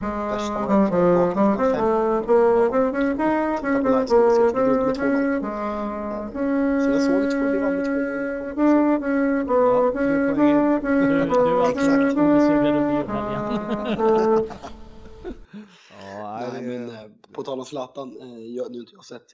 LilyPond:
\new Staff \with { instrumentName = "bassoon" } { \time 4/4 \tempo 4 = 133 gis4. g8 f4 g8 c'8 | a4 ais4 c'8 cis'8 dis'4 | cis'8 c'8 ais4 c'4 cis'4 | gis2 cis'2~ |
cis'2. d'4 | cis'4 b4 cis'4 d'4 | cis'4 b4 cis'4 d'4~ | d'4 gis2 a4 | }